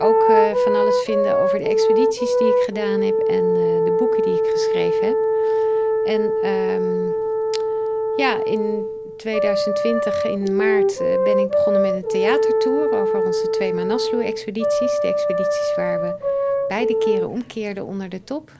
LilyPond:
\new Staff \with { instrumentName = "horn" } { \time 4/4 \tempo 4 = 111 a'4 b'4 cis''4 a'4 | b'4 a'2.~ | a'1~ | a'1~ |
a'4~ a'16 d''2 g'8.~ | g'16 c''4 d''4 a'4.~ a'16~ | a'2. d''4~ | d''2 cis''4 a'4 | }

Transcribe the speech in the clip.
ook uh, van alles vinden over de expedities die ik gedaan heb en uh, de boeken die ik geschreven heb. En um, ja, in 2020 in maart ben ik begonnen met een theatertour over onze twee Manaslu-expedities. De expedities waar we beide keren omkeerden onder de top.